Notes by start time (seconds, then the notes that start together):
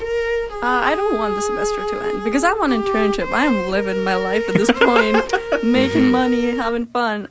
0.00 A#4
0.49 G#4
2.67 G4
3.20 C5
3.73 A#4
4.75 C5
5.28 A#4